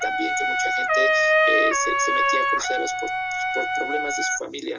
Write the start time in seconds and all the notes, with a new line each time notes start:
0.00 F#5
0.88 D#5
1.70 C#5
2.63 F#5